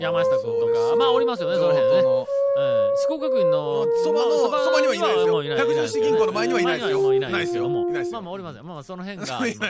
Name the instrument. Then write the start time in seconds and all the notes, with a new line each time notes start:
horn
0.00 C5
0.43 A#4
1.36 C5
2.25 C#5
3.18 C5
3.63 A#4
4.51 C5
4.98 A4
5.45 A#4
5.89 A4
6.33 F4
6.81 G4
7.27 F4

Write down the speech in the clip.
山下くんとかまあおりますよねその辺ねのうん。四国学院の、そばのまあそばにはいないですよいない百十四銀行の前にはいないですよ前もういないですけども。いないですよまあまあおりますよ。まあその辺がいない。